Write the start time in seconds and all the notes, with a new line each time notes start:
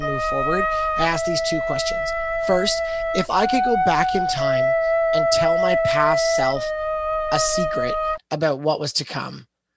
0.00 D#5
1.09 E5
3.28 F#5
4.35 E5
6.54 D#5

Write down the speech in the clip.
move forward. I ask these two questions. First, if I could go back in time and tell my past self a secret about what was to come,